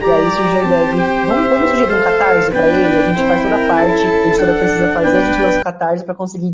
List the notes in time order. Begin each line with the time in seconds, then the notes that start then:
0.00 G3 G4 D5 A#5
0.62 C4 C5 A5
0.96 G5
1.29 E5
1.58 B3
1.87 A3 A4 F5
2.51 B3 D4 B4 G5
3.13 C4 E4 C5
3.46 A#4
3.75 C#4 A4 A5
4.38 D4 F#5
5.02 B3 B4 G5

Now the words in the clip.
E aí surgiu a ideia de, vamos, vamos sugerir um catarse para ele, a gente faz toda a parte, a editora precisa fazer, a gente lança o Catarse para conseguir